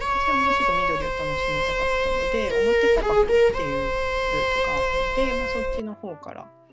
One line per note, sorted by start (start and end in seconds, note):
0.00 1.01 C#5
1.01 2.50 C5
2.50 3.00 A#4
3.01 3.27 G#4
3.28 3.53 A#4
3.54 5.80 C5